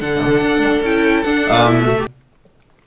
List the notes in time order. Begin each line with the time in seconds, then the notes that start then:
0.00 D3 D4 A4 F#5
0.41 D4
0.82 C#4 E4 G5
1.23 D4 F#5
1.64 A3 E4 E5
1.83 F#4
1.99 G4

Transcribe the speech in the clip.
Ja? genau. Ähm,